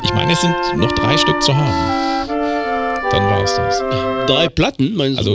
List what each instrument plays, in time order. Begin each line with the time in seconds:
0.00 bassoon F4, clarinet F4, oboe C5, flute A5
0.77 bassoon D4, oboe D5, flute A#5
1.50 bassoon C#4, clarinet E4, oboe E5, flute A5
1.87 flute G5
2.25 bassoon D4, clarinet A4, oboe D5, flute F5
2.64 bassoon C4
3.00 bassoon B3, clarinet G4, flute G5
3.42 flute F5
3.78 bassoon C4, oboe C5, flute E5